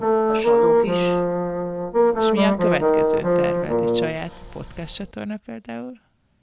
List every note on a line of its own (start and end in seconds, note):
0.00 0.42 A3
0.42 0.85 A#3
0.85 1.92 F3
1.92 2.14 A#3
2.14 2.35 A3
2.35 2.56 G3
2.58 2.79 F3
2.79 3.22 D#3
3.22 3.65 F3
3.68 4.11 A#2